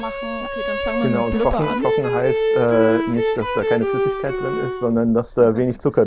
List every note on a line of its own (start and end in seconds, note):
0.00 1.58 C#5
1.61 1.81 B4
1.81 2.02 A4
2.02 2.22 G#4
2.22 2.68 A4
2.70 3.15 E4
3.16 3.38 A4
3.41 3.61 B4
3.61 3.80 A4
3.80 4.25 G4
4.27 4.95 F#4